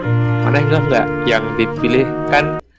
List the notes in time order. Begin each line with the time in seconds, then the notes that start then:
0.00 A#2 D4 F4 A#4
0.89 D3 A#3
1.73 D#3 D#4 F#4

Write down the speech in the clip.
mana enggak nggak yang dipilih kan